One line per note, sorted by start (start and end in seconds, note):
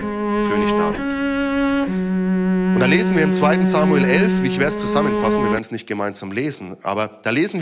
0.00 0.92 G#3
0.97 1.87 C#4
1.87 4.64 F#3
4.65 5.57 G#3